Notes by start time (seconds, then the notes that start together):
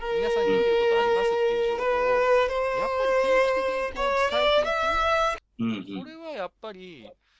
0.00 A#4
1.79 B4
2.48 C5
3.95 C#5
4.31 D5
4.64 E5